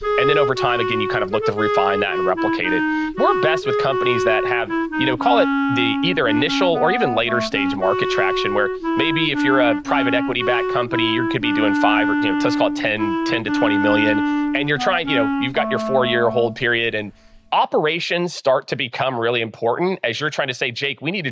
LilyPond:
\new Staff \with { instrumentName = "clarinet" } { \time 4/4 \tempo 4 = 116 gis'4 fis'4. gis'16 a'16 gis'4 | fis'8 e'8 dis'4 fis'4 gis'8 fis'8~ | fis'4 e'8 dis'8 cis'2 | d'8 cis'8 b4 a8 cis'8 fis'4~ |
fis'4 e'4 d'4 cis'4 | fis'4 e'4 d'2~ | d'4 e'4 d'2~ | d'8 b8 cis'4 a2 | }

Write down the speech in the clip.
And then over time, again, you kind of look to refine that and replicate it. We're best with companies that have, you know, call it the either initial or even later stage market traction, where maybe if you're a private equity backed company, you could be doing five or, you know, let's call it 10, 10 to 20 million. And you're trying, you know, you've got your four year hold period and operations start to become really important as you're trying to say, Jake, we need to